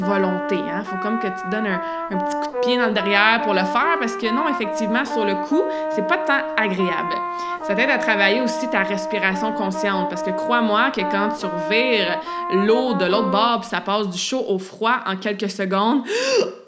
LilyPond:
\new Staff \with { instrumentName = "trombone" } { \time 4/4 \tempo 4 = 142 d'2 fis'2 | e'4 d'4 b4 e'4 | d'4 g'4 f'4 dis'4 | d'4 dis'2. |
f'2 dis'2~ | dis'2 d'4 dis'8 d'8 | dis'2 d'4 dis'4~ | dis'4 f'4 dis'8 cis'8 c'4 | }